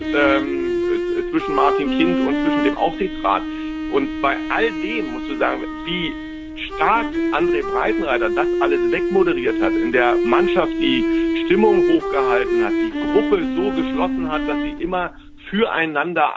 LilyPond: \new Staff \with { instrumentName = "viola" } { \time 4/4 \tempo 4 = 130 dis'4 f'2 g'4 | c'4 d'4 dis'2~ | dis'1~ | dis'2~ dis'8 g'8 d'8 e'8 |
f'8 g'8 e'8 f'2~ f'8~ | f'8 e'4 f'4. e'4~ | e'4 f'4 g'4 f'8 e'8 | d'4 c'2 d'4 | }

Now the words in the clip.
ähm, äh, zwischen Martin Kind und zwischen dem Aufsichtsrat. Und bei all dem musst du sagen, wie stark André Breitenreiter das alles wegmoderiert hat, in der Mannschaft die Stimmung hochgehalten hat, die Gruppe so geschlossen hat, dass sie immer füreinander